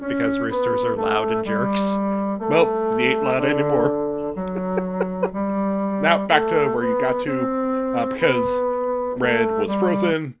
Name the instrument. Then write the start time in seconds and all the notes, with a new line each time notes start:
bassoon
0.00 C#4
0.49 B3
0.95 A3
1.44 G3
2.39 A3
3.37 D3
4.35 F#3
5.33 G3
6.29 A3
6.79 B3
7.25 C4
8.18 B3
9.21 A3
9.66 G3